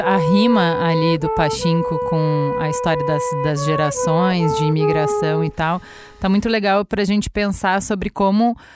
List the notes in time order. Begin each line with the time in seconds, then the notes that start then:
0.00 B4
1.18 A4
1.58 B4
3.53 C#5
3.93 B4
4.36 A4
4.74 G#4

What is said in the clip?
A rima ali do Pachinko com a história das, das gerações, de imigração e tal, tá muito legal pra gente pensar sobre como